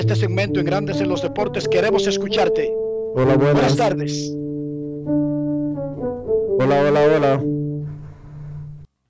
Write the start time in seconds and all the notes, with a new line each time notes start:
0.00 A2
0.46 D3
0.91 D4
1.13 C#4
1.38 B3
1.62 A3
1.87 G3
2.28 A3
3.23 D3
5.06 D4
5.74 C#4
6.00 B3
6.26 A3
6.47 G3
6.92 A3
7.38 D3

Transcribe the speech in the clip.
este segmento en Grandes en los Deportes. Queremos escucharte. Hola, buenas. Buenas tardes. Hola, hola, hola.